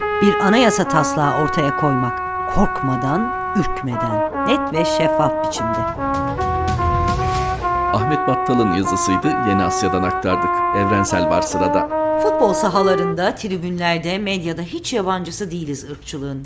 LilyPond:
\new Staff \with { instrumentName = "trombone" } { \time 4/4 \tempo 4 = 146 gis'2 cis'4 fis'4~ | fis'1~ | fis'4. e'8 dis'8 cis'4 dis'8~ | dis'4. e'4 cis'4 fis'8~ |
fis'8 f'4 fis'4 f'4 fis'8~ | fis'4. f'4 fis'4.~ | fis'4 f'2 dis'4 | d'4 dis'2 g'4 | }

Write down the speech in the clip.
Bir anayasa taslağı ortaya koymak. Korkmadan, ürkmeden, net ve şeffaf biçimde. Ahmet Battal'ın yazısıydı. Yeni Asya'dan aktardık. Evrensel var sırada. Futbol sahalarında, tribünlerde, medyada hiç yabancısı değiliz ırkçılığın.